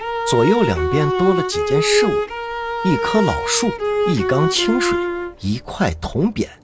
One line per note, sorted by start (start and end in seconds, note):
0.00 0.75 A#4
0.75 1.51 F#4
1.51 2.27 G#4
2.29 3.78 A#4
3.78 4.16 G#4
4.18 4.56 F#4
4.57 5.33 F4